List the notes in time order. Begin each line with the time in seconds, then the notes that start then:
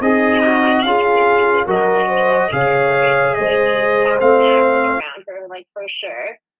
0.00 C4 D#4 G#4 D#5
0.44 F#4
0.81 C#4 F4 G#4 F5
1.65 F#3 F#4 A#4 D#5
2.07 C5
2.51 C#3 G#4 C#5 F5
3.34 G#3 C5 D#5
4.19 A3 C4 F5